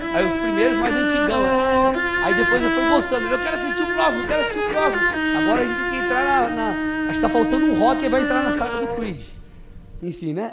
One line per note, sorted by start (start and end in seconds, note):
0.00 0.86 E4
0.88 1.30 D4
1.30 1.94 C4
1.94 2.59 F4
2.59 3.00 E4
3.00 4.28 F4
4.31 4.50 A#4
4.50 4.71 G#4
4.73 4.93 G4
4.93 5.13 F4
5.13 5.56 D#4
5.58 6.43 F4
6.45 8.16 D#4
8.16 8.58 D4
8.58 9.01 A#3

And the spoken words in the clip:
Aí os primeiros mais antigão. É, aí depois ele foi gostando. Eu quero assistir o próximo, eu quero assistir o próximo. Agora a gente tem que entrar na. na acho que tá faltando um rock e vai entrar na saga do Creed. Enfim, né?